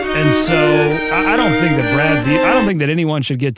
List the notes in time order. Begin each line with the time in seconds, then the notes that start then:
0.00 D#4 F#4 D#5
0.45 D4 F4 A#4 F5
0.71 G#5
0.90 D#4 G5
1.37 F5
1.78 D4 G5
2.22 C4 D#4 C5 A5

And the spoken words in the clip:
and so I, don't think that Brad Be- I don't think that anyone should get